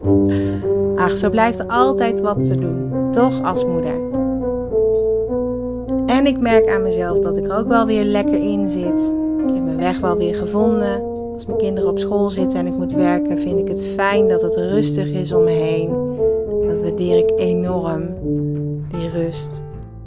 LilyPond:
\new Staff \with { instrumentName = "tuba" } { \time 4/4 \tempo 4 = 102 g,4 g4 fis4 g4 | c4 c'4 b4 c'8 b8 | a4 b4 c'4 a4 | g4 c'4 d'4 dis'4 |
c'4 gis4 ais4. a8 | g4 c'4 d'4 g4 | a4 d4 a4 b8 a8 | gis4 a4 fis4 d4 | }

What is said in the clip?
Ach, zo blijft altijd wat te doen, toch als moeder. En ik merk aan mezelf dat ik er ook wel weer lekker in zit. Ik heb mijn weg wel weer gevonden. Als mijn kinderen op school zitten en ik moet werken, vind ik het fijn dat het rustig is om me heen. Dat waardeer ik enorm, die rust.